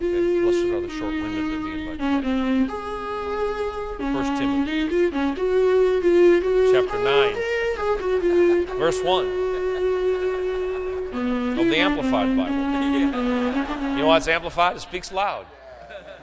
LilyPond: \new Staff \with { instrumentName = "viola" } { \time 4/4 \tempo 4 = 135 f'2 dis'2~ | dis'8 cis'8 c'4 gis'2~ | gis'4 cis'4. dis'8 f'8 cis'8 | fis'4. f'4 fis'4 gis'8~ |
gis'8 ais'4 gis'8 fis'8 f'4 fis'8~ | fis'1~ | fis'4 b4 e'8 d'8 c'4 | cis'4. b4 cis'16 d'16 cis'4 | }